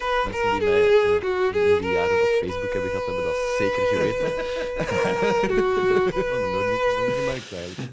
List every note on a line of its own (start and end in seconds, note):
0.00 0.29 B4
0.32 0.60 A#4
0.60 1.21 G#4
1.22 1.53 F#4
1.53 1.82 G#4
1.82 2.43 A#4
2.48 4.88 B4
4.88 5.49 A#4
5.49 6.10 F#4
6.11 7.34 B4